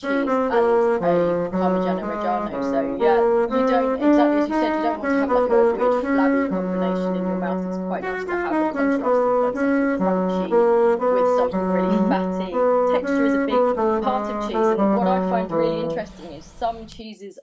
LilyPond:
\new Staff \with { instrumentName = "bassoon" } { \time 4/4 \tempo 4 = 120 cis'8 c'8 ais4 f4 fis4 | gis4 cis4 ais4 c'4 | d'4 dis'4 cis'8 b8 ais8 b8 | cis'4 fis2. |
fis'8 f'8 dis'8 cis'8 b4 cis'4 | fis4 ais4 b4 fis4~ | fis4 b4 cis'4 b8 a8 | gis4 a8 g8 fis4 e4 | }